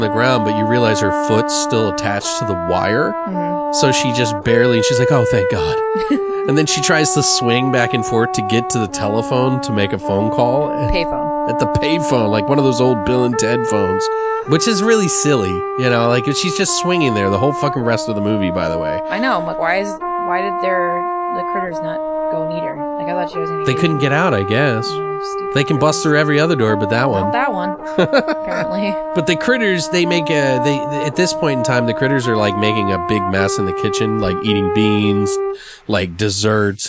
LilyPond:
\new Staff \with { instrumentName = "trombone" } { \time 4/4 \tempo 4 = 54 d'2 e'4 d'4 | b'4 a'8 g'8 fis'2 | cis'4 d'2. | a'4 g'2 f'4 |
dis'2 f'4. dis'8~ | dis'8 d'8 g'2. | d'4 dis'2 d'4 | dis'4 f'4 g'4 gis'8 g'8 | }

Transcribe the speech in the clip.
the ground but you realize her foot's still attached to the wire. Hmm so she just barely and she's like oh thank god. And then she tries to swing back and forth to get to the telephone to make a phone call. Payphone. at the payphone like one of those old bill and ted phones which is really silly you know like she's just swinging there the whole fucking rest of the movie by the way. I know. I'm like, why is why did their the critters not go and eat her? Like I thought she was gonna. they couldn't get out i guess Oh, stupid they can bust through every other door but that one Not that one. apparently. But the critters, they make a, they, at this point in time, the critters are like making a big mess in the kitchen, like eating beans, like desserts